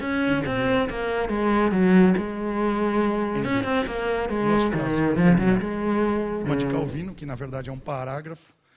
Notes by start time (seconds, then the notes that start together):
0.00 C#4
0.46 C4
0.89 A#3
1.29 G#3
1.71 F#3
2.17 G#3
3.44 C#4
3.64 C4
3.86 A#3
4.29 G#3
4.73 D#3
5.16 F3
5.38 F#3
5.60 G#3
6.45 C#3